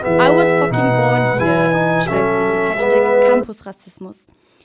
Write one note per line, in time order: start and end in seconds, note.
0.00 0.70 E3
0.00 0.68 B3
0.00 0.72 G#4
0.00 0.72 E5
0.69 1.38 B2
0.69 1.37 D#4
0.69 2.07 B4
0.69 1.39 F#5
1.39 2.07 E3
1.39 1.72 E4
1.39 2.07 G#5
1.72 2.06 D#4
2.07 2.77 F#3
2.07 2.76 C#4
2.07 2.76 A4
2.07 3.43 E5
2.77 3.43 G#3
2.77 3.43 B3
2.77 3.43 B4